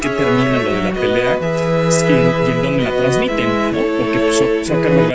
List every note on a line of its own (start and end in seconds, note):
0.00 0.22 C#4
0.00 0.48 G#4
0.00 0.95 C#5
0.00 0.93 E5
0.22 0.45 B3
0.48 0.71 A3
0.48 1.41 F#4
0.71 0.94 F#3
0.93 1.40 B3
0.93 3.74 B4
0.93 1.40 D#5
1.40 2.79 E3
1.40 2.80 G#4
1.40 2.79 E5
2.79 3.29 B3
2.79 3.27 F#4
2.79 3.25 D#5
3.27 3.73 G#3
3.27 4.89 E4
3.27 3.72 E5
3.72 4.66 A3
3.72 4.67 A4
3.72 4.65 C#5
4.67 5.11 E3
4.67 5.11 G#4
4.67 5.11 B4
4.89 5.11 D#4